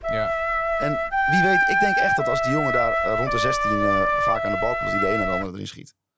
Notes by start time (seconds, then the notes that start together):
0.02 E5
1.10 G5
2.18 E5
3.25 D5
4.34 E5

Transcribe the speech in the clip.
Ja. En wie weet, ik denk echt dat als die jongen daar uh, rond de 16 uh, vaak aan de bal komt, dat hij de een naar de andere erin schiet.